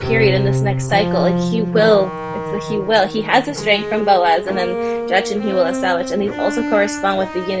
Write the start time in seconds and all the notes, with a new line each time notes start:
0.02 C3
0.91 F3
1.78 D#3
3.58 G#3
4.51 A#3
5.38 C4
6.29 D4
7.18 D#4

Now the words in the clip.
period, in this next cycle. Like he will, it's the he will. He has the strength from Boaz, and then Jachin he will establish. And these also correspond with the yin